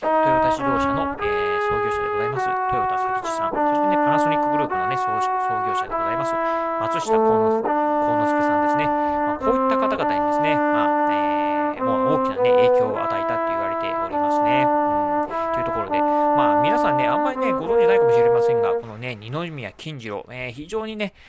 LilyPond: \new Staff \with { instrumentName = "trombone" } { \time 4/4 \tempo 4 = 102 dis'4 cis'4 gis'2 | fis'4. e'8 d'2 | fis'2 e'2 | a4 d'2. |
c'4 d'2. | c'4 b4 e'2 | d'2 e'4 d'4~ | d'4. c'8 ais2 | }